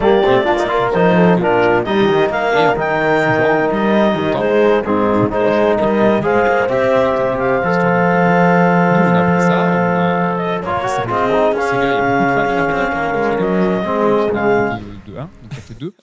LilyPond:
<<
  \new Staff \with { instrumentName = "clarinet" } { \time 4/4 \tempo 4 = 130 d''2 c''4 ais'4 | dis''4 f''4 g''2 | dis''4. c''4 gis'4 c''8~ | c''8 dis''4 f''4 e''4. |
f''1~ | f''2~ f''8 dis''8 cis''4 | dis''4 f''2.~ | f''4 dis''2 f''4 | }
  \new Staff \with { instrumentName = "horn" } { \time 4/4 g'4 f'8 ais'4 a'8 f'4 | g'4 ais'2.~ | ais'4 g'8 gis'4 dis'4 gis'8~ | gis'8 ais'4 c''2~ c''8~ |
c''1~ | c''2. ais'4 | gis'1 | ais'2 gis'2 | }
  \new Staff \with { instrumentName = "trombone" } { \time 4/4 ais8 c'8 d'16 dis'16 f'8 dis'4 d'4 | dis'4. d'8 dis'2~ | dis'2~ dis'8 c'4 dis'8~ | dis'4. gis'4 g'4.~ |
g'8 a'2.~ a'8~ | a'2. f'8 fis'8 | f'8 dis'8 cis'2.~ | cis'2 c'4 gis4 | }
  \new Staff \with { instrumentName = "cello" } { \time 4/4 g8 a8 ais4 f4 ais,4 | g8 dis8 ais4 dis2 | g4 dis8 gis4 gis,4 gis8~ | gis8 g4 gis8 ais8 c'4 c8~ |
c8 f2.~ f8~ | f2. ais4 | c'4 cis'4 cis4 cis'8 c'8 | ais8 gis8 fis4 gis4 cis4 | }
>>